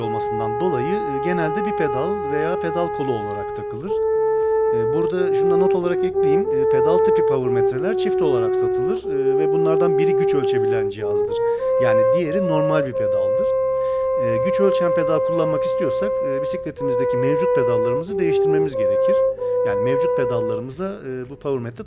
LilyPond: \new Staff \with { instrumentName = "horn" } { \time 4/4 \tempo 4 = 93 gis'1~ | gis'2 a'2 | g'4 fis'8 g'8 a'4. g'8 | fis'2 g'2~ |
g'4 gis'8 ais'8 c''4 cis''4 | c''1~ | c''2 b'2 | g'4 c''4 b'2 | }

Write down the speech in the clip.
olmasından dolayı e, genelde bir pedal veya pedal kolu olarak takılır. E, burada şunu da not olarak ekleyeyim. E, pedal tipi powermetreler çift olarak satılır ve bunlardan biri güç ölçebilen cihazdır. Yani diğeri normal bir pedaldır. E, güç ölçen pedal kullanmak istiyorsak e, bisikletimizdeki mevcut pedallarımızı değiştirmemiz gerekir. Yani mevcut pedallarımıza e, bu power metre